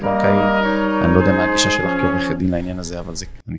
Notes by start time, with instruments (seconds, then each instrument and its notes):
0.00 bassoon G3, clarinet A#3, oboe A#4, flute D#5
0.60 clarinet D#4, flute C#5
1.18 bassoon G#3, oboe G#4, flute C5
1.79 bassoon F3, clarinet C#4, flute C#5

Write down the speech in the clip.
בנקאי. אני לא יודע מה הגישה שלך כעורכת דין לעניין הזה, אבל זה, אני